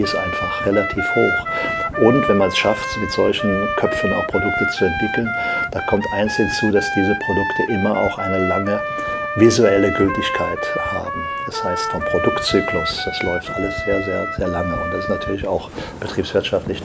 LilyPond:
\new Staff \with { instrumentName = "trumpet" } { \time 4/4 \tempo 4 = 125 d''4. e''8 f''4 e''4 | d''4 c''2 d''4 | dis''4 f''4 g''4 f''4 | g''8 ais''8 gis''4 g''4 a''4 |
g''8 f''8 e''4 d''2 | e''4 c''4 d''4 cis''4 | a'4 d''4 e''4 fis''4 | e''2 d''2 | }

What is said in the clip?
ist einfach relativ hoch. Und wenn man es schafft, mit solchen Köpfen auch Produkte zu entwickeln, da kommt eins hinzu, dass diese Produkte immer auch eine lange visuelle Gültigkeit haben. Das heißt, vom Produktzyklus, das läuft alles sehr, sehr, sehr lange. Und das ist natürlich auch betriebswirtschaftlich